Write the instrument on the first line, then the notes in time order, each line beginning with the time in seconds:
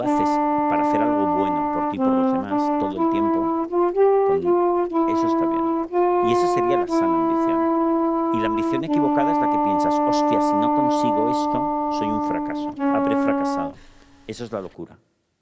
saxophone
0.00 D4
1.94 C4
2.45 D4
2.93 E4
3.68 F4
3.92 G4
4.39 F4
4.87 E4
5.87 F4
6.85 E4
8.82 D4
12.73 C#4